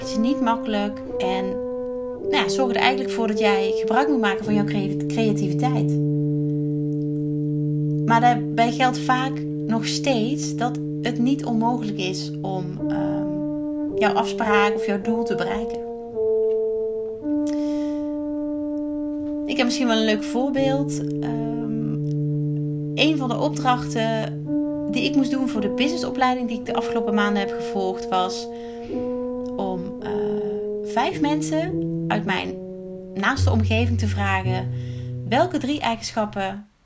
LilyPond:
\new Staff \with { instrumentName = "tuba" } { \time 4/4 \tempo 4 = 54 c'4 b4 g4 a4 | d1~ | d2.~ d8 d'8~ | d'8 g8 a8 ais4 a4 d'8~ |
d'2~ d'8 d4.~ | d2 d'4 b4 | ais2 b4 gis4 | dis8 e8 fis4 fis,4 b,4 | }